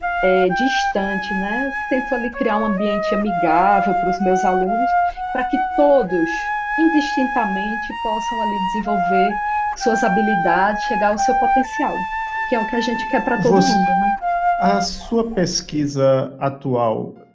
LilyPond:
\new Staff \with { instrumentName = "flute" } { \time 4/4 \tempo 4 = 129 f''4 g''4 gis''2~ | gis''4 cis''4 dis''4 f''4~ | f''4 fis''4 f''4 fis''4~ | fis''4 gis''2.~ |
gis''4 ais''2 f''4 | gis''4 g''2 gis''4 | g''4 a''2.~ | a''4 g''4. f''4. | }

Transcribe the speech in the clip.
é, distante, né? Tento ali criar um ambiente amigável para os meus alunos, para que todos, indistintamente, possam ali desenvolver suas habilidades, chegar ao seu potencial, que é o que a gente quer para todo Você, mundo, né? A sua pesquisa atual,